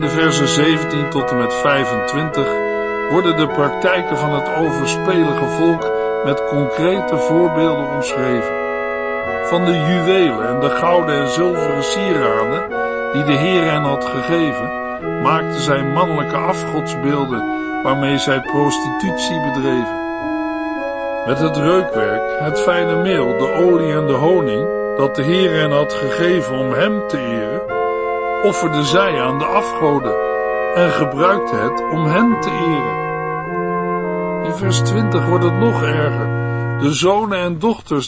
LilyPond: <<
  \new Staff \with { instrumentName = "trumpet" } { \time 4/4 \tempo 4 = 52 e''4 dis''4 e''4 fis''4 | gis''4 fis''2 e''4~ | e''4 dis''4 e''4 fis''8 e''8 | dis''4 e''2 fis''4 |
a''4 gis''2 fis''4 | e''8 dis''2.~ dis''8 | f''4 cis''4 dis''4 cis''8 c''8~ | c''2 ais'2 | }
  \new Staff \with { instrumentName = "horn" } { \time 4/4 b'2. a'4 | gis'4 cis''4 b'4 cis''4~ | cis''4 b'2 cis''4 | b'1~ |
b'2 cis''4. c''8 | cis''4 c''2.~ | c''4 ais'4 c''4 ais'4~ | ais'4 a'4 f'2 | }
  \new Staff \with { instrumentName = "trombone" } { \time 4/4 gis'4 fis'4 e'4. dis'8 | e'2 dis'4 gis'4 | fis'2 gis'4 fis'4~ | fis'4 gis'2 fis'8 e'8 |
fis'8 dis'8 e'2 fis'8 gis'8 | ais'4 gis'2. | f'2 fis'4 f'4 | fis'4 f'8 dis'8 cis'2 | }
  \new Staff \with { instrumentName = "tuba" } { \time 4/4 e4 b4 gis4 fis4 | e4 a4 b2 | ais4 b4 ais8 gis8 ais4 | b4 e2 dis'8 cis'8 |
dis'8 b8 e'8 dis'8 cis'8 b8 a8 gis8 | g4 gis2. | a4 ais4 a4 ais4 | dis4 f4 ais,2 | }
>>